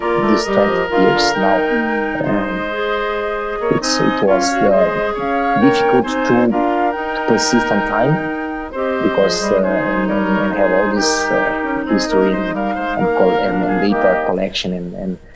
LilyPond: <<
  \new Staff \with { instrumentName = "flute" } { \time 4/4 \tempo 4 = 134 d''4 dis''4 f''4 g''4~ | g''4 dis''2.~ | dis''8 gis''4 f''4 dis''4 f''8~ | f''8 g''4 gis''4 f''4 g''8~ |
g''2.~ g''8 dis''8~ | dis''4. c''4 cis''4 c''8~ | c''8 ais'2 dis''4. | f''2. dis''4 | }
  \new Staff \with { instrumentName = "oboe" } { \time 4/4 ais'1~ | ais'4 c''2. | cis''8 dis''4 cis''4 c''4 cis''8~ | cis''4. c''4 ais'4.~ |
ais'2.~ ais'8 c''8~ | c''4. gis'4 ais'4 gis'8~ | gis'8 g'2 gis'8 ais'8 c''8 | ais'8 c''8 ais'4. gis'8 g'4 | }
  \new Staff \with { instrumentName = "clarinet" } { \time 4/4 f'4 g'4 f'4 dis'4~ | dis'2 gis'2~ | gis'8 dis'4 f'8 fis'8 gis'4.~ | gis'8 ais'4 dis'4 f'4 dis'8~ |
dis'2.~ dis'8 g'8~ | g'8 gis'4 dis'2~ dis'8~ | dis'1~ | dis'2 d'4 ais4 | }
  \new Staff \with { instrumentName = "bassoon" } { \time 4/4 ais8 a8 g8 f8 dis8 d8 dis4~ | dis4 gis2. | ais8 c'4 cis'4 gis4 cis'8~ | cis'8 ais4 c'4 d'4 dis'8~ |
dis'2.~ dis'8 c'8~ | c'8 f8 g8 gis4 g4 gis8~ | gis8 dis4 dis'8 cis'8 c'8 ais8 gis8 | g8 gis8 ais4 ais,4 dis4 | }
>>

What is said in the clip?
these 20 years now mm. and it's it was the difficult to to persist on time because uh, and, and and have all this uh, history and and, call, and and data collection and and